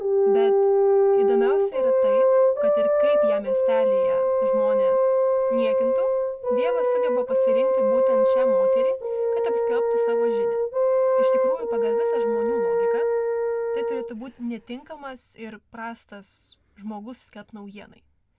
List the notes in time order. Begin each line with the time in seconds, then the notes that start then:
0.00 G4
1.72 C5
2.56 D5
3.44 C5
6.42 B4
7.27 C5
9.01 A#4
10.72 C5
11.59 A#4